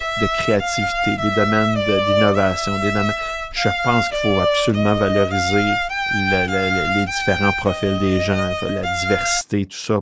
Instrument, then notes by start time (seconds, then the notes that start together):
violin
0.00 E5
0.59 F5
1.18 E5
1.75 D5
2.34 E5
3.56 F5
4.11 D5
4.74 D#5
5.30 F5
5.89 G5
6.48 F5
7.06 G5
7.65 D#5
8.82 F5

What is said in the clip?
de créativité, des domaines d'innovation, des domaines, je pense qu'il faut absolument valoriser les différents profils des gens, la diversité, tout ça,